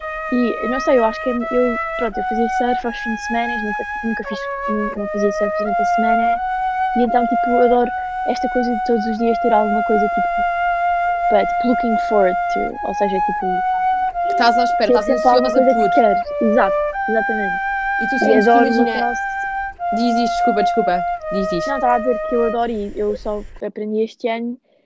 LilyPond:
\new Staff \with { instrumentName = "flute" } { \time 4/4 \tempo 4 = 85 dis''2 e''4 fis''4 | gis''2 cis''4 dis''4 | f''4 fis''4 f''4 fis''4~ | fis''4 f''2.~ |
f''2 gis''4 fis''4 | f''4 dis''4 f''4 d''4 | g''1 | f''2 dis''2 | }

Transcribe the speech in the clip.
e não sei, eu acho que é, eu, pronto, eu fazia surf aos fins de semana, nunca, nunca fiz, não, não fazia surf durante a semana, e então, tipo, adoro esta coisa de todos os dias ter alguma coisa, tipo, tipo, looking forward to, ou seja, tipo... Que estás à espera, estás ansiosa por... Que queres. Exato, exatamente. E tu sentes imagina... Diz isto, desculpa, desculpa, diz isto. Não, estava a dizer que eu adoro e eu só aprendi este ano